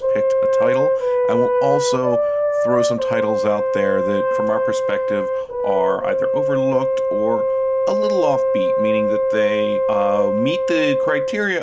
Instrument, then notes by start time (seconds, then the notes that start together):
horn
0.00 C5
1.00 B4
2.02 D5
2.97 C5
5.49 B4
5.99 C5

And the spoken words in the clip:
picked a title. And we'll also throw some titles out there that, from our perspective, are either overlooked or a little offbeat, meaning that they uh, meet the criteria